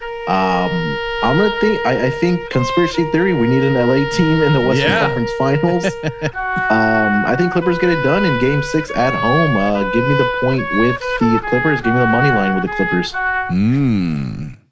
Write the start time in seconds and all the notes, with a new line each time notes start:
0.00 A#4
2.51 C5
2.93 A#4
6.33 F#4
7.60 B4
8.88 C#5
9.73 B4
10.57 C#5
11.00 B4
11.20 A4
11.42 G#4
11.82 F#4
12.66 G#4
13.12 F#4